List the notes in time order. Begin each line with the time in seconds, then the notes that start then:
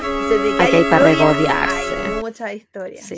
0.00 C#4 G#4 C#5 E5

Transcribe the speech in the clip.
Entonces, de que Aquí hay para historias, regodearse. Hay muchas historias, Sí.